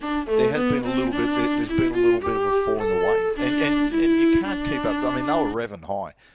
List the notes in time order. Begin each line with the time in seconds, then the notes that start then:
0.01 D4
0.26 A3
0.54 B3
0.84 C4
1.11 D4
1.69 E4
1.93 F4
2.21 G4
2.79 A4
3.36 D4
3.91 E4
4.43 D4